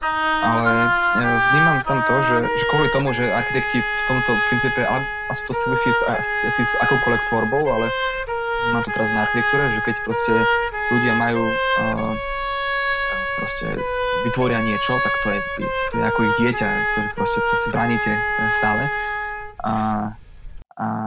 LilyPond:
\new Staff \with { instrumentName = "oboe" } { \time 4/4 \tempo 4 = 98 dis'4 f'4 g'4 dis'4 | ais'4 gis'2.~ | gis'4 ais'4 gis'2~ | gis'8 c''4 ais'4 gis'4.~ |
gis'8 ais'4 gis'4 c''4 cis''8~ | cis''2~ cis''8 b'4 cis''8~ | cis''4. c''8 ais'4 gis'4 | ais'4 gis'2. | }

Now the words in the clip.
ale e, vnímam tam to, že, že kvôli tomu, že architekti v tomto princípe, ale asi to súvisí s, asi s akoukoľvek tvorbou, ale vnímam to teraz na architektúre, že keď proste ľudia majú uh, proste vytvoria niečo, tak to je, to je ako ich dieťa, to, proste to si bránite e, stále. A, a,